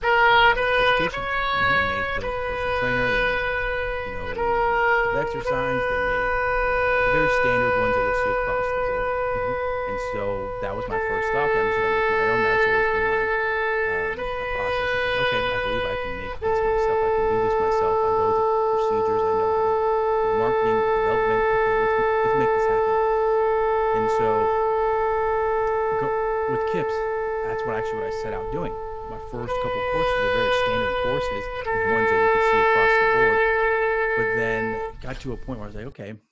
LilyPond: \new Staff \with { instrumentName = "oboe" } { \time 4/4 \tempo 4 = 55 ais'8 b'8 cis''4 b'2 | ais'4 b'2.~ | b'2 a'2~ | a'4 b'2 a'4~ |
a'1~ | a'1~ | a'2. b'4~ | b'4 a'2. | }